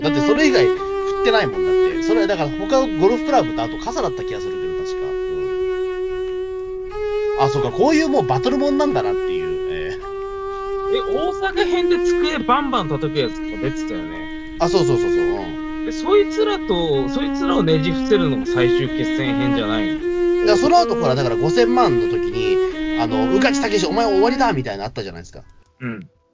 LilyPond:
\new Staff \with { instrumentName = "viola" } { \time 4/4 \tempo 4 = 78 d'8 fis'8 g'4 fis'8 e'8 dis'4~ | dis'4 fis'2.~ | fis'4 gis'4 fis'2~ | fis'4 g'2 f'4 |
dis'2. f'4 | dis'2 cis'4 c'4 | f'8 dis'8 cis'8 dis'8 f'4 ais8 f'8~ | f'4 fis'8 dis'8 c'8 cis'16 dis'16 cis'4 | }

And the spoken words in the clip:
だってそれ以外振ってないもんだって。それはだから他のゴルフクラブとあと傘だった気がするけど、確か。うん。あ、そうか、こういうもうバトルもんなんだなっていう。えーえ、大阪編で机バンバン叩くやつとか出てたよね。あ、そうそうそうそう。うん。え、そいつらと、そいつらをねじ伏せるのが最終決戦編じゃないの？だか らその後、ほら、だから5000万の時に、あの、宇梶武史、お前終わりだみたいなのあったじゃないですか。うん。